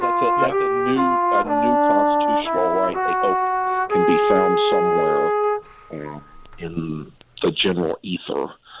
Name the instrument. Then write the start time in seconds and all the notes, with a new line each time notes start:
trombone
0.00 F4
0.50 G4
0.96 F4
1.46 D4
2.44 E4
2.94 F#4
3.89 G#4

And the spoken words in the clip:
That's a Yeah. that's a new a new constitutional right. They hope can be found somewhere um, in the general ether